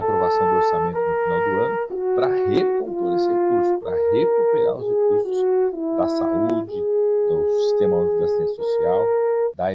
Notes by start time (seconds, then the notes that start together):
0.00 A4
0.93 A#4
1.90 F#4
2.86 F4
3.82 A#4
4.78 G#4
5.24 F#4
5.71 E4
6.67 G#4
8.58 A#4